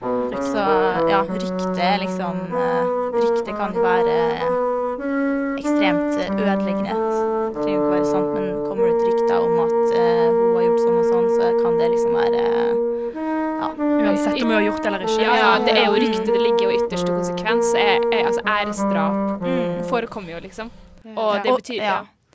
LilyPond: \new Staff \with { instrumentName = "bassoon" } { \time 4/4 \tempo 4 = 96 b,8 cis8 dis8 e8 fis2 | b4 ais8 gis8 ais4 b4 | cis'4 d'4 g4 a4 | d2 ais2~ |
ais1~ | ais4 dis'4 d'4 dis'4 | a2 ais4 f4 | ais4. gis8 g4 f4 | }